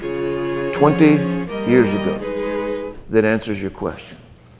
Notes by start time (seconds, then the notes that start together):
0.00 C#3 F4 G#4 C#5
0.74 F3 C#4
1.46 G3 A#3 A#4 D#5
2.18 G#3 D#4 G#4 B4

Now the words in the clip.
20 years ago that answers your question.